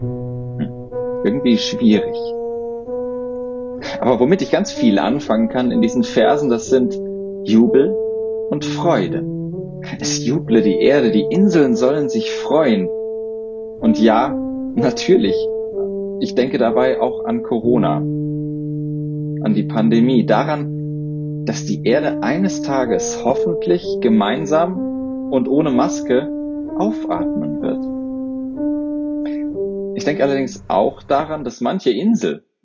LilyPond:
\new Staff \with { instrumentName = "tuba" } { \time 4/4 \tempo 4 = 63 b,4 b4 ais4 b4 | cis'4 d'8 cis'8 b8 a8 g4 | a4 d8 e8 fis8 d8 a4~ | a2~ a8 d'8 c'8 ais8 |
a8 g4 a4 d4.~ | d2. d'4 | ais8 a8 g4 c'4 d'4 | dis'8 d'8 c'4 d'4 g4 | }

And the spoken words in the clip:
Hm. Irgendwie schwierig. Aber womit ich ganz viel anfangen kann in diesen Versen, das sind Jubel und Freude. Es juble die Erde, die Inseln sollen sich freuen. Und ja, natürlich, ich denke dabei auch an Corona, an die Pandemie, daran, dass die Erde eines Tages hoffentlich gemeinsam und ohne Maske aufatmen wird. Ich denke allerdings auch daran, dass manche Insel